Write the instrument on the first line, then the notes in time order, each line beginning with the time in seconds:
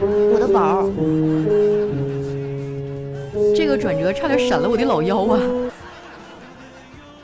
tuba
0.00 G#3
0.46 G3
0.97 D#3
1.43 G#3
1.90 C#3
3.33 G#3
3.81 C#4
4.29 B3
4.76 A#3
5.25 B3